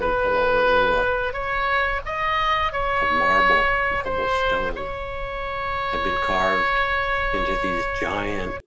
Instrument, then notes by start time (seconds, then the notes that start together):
oboe
0.00 B4
1.33 C#5
2.05 D#5
2.72 C#5
4.04 C5
4.75 C#5